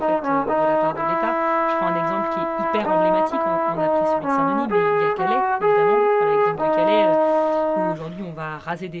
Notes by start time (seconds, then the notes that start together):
0.00 D#4
0.22 C#4
0.48 D#4
0.96 E4
2.85 D#4
3.30 E4
3.76 D#4
4.22 C#4
4.69 G#4
5.17 F#4
5.61 G#4
6.58 D#4